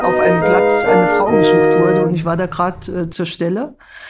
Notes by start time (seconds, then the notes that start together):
0.00 B3 D#4 F#4 D#5
0.21 A#3
0.40 G#3 B4 F5
0.84 A#3 D4 A#4
1.08 G#4
1.25 D#3 A#3 F#4 D#5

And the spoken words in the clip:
auf einem Platz eine Frau gesucht wurde und ich war da gerade äh, zur Stelle.